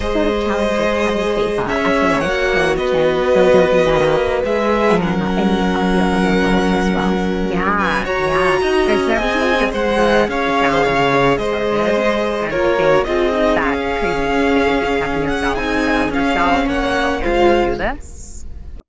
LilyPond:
<<
  \new Staff \with { instrumentName = "violin" } { \time 4/4 \tempo 4 = 108 dis''2. e''4 | fis''4 dis''2. | e''4 fis''2.~ | fis''2 gis''8 ais''4.~ |
ais''8 gis''4 fis''4 f''4.~ | f''8 dis''2 cis''4 dis''8~ | dis''8 f''2. fis''8 | gis''4 f''4 fis''4 f''4 | }
  \new Staff \with { instrumentName = "violin" } { \time 4/4 c''2. cis''4~ | cis''4 b'2.~ | b'4 ais'2.~ | ais'2 b'8 cis''4 dis''8~ |
dis''4. c''4 cis''8. c''16 cis''8~ | cis''8 c''2 ais'4 gis'8~ | gis'1~ | gis'2 cis''4 c''4 | }
  \new Staff \with { instrumentName = "viola" } { \time 4/4 gis'1 | fis'1 | gis'4 cis'2.~ | cis'2~ cis'8 fis'4.~ |
fis'8 gis'2.~ gis'8~ | gis'2~ gis'8 f'8 fis'8 f'8 | dis'8 cis'2.~ cis'8 | dis'4 cis'2 f'4 | }
  \new Staff \with { instrumentName = "cello" } { \time 4/4 gis2. cis'4 | ais4 b2 ais4 | gis4 fis2.~ | fis2~ fis8 fis'8 f'8 dis'8 |
cis'8 c'4 gis4 cis'4 cis8~ | cis8 gis2 ais4 c'8~ | c'8 cis'2.~ cis'8 | c'4 cis'8 c'8 ais4 gis4 | }
>>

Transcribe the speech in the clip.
sort of challenges have you faced uh, as a life coach and build, building that up and uh, any of your other roles as well? Yeah, yeah. There's definitely just the the challenge of getting started. And I think that crazy leap of faith you have to have in yourself to bet on yourself and think, okay, I'm gonna do this.